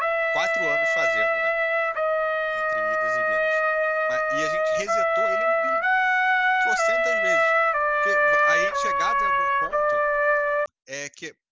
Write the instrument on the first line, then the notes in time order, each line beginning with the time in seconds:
trumpet
0.00 E5
1.95 D#5
4.87 E5
5.82 F#5
6.77 E5
7.73 D5
8.71 C#5
9.72 D5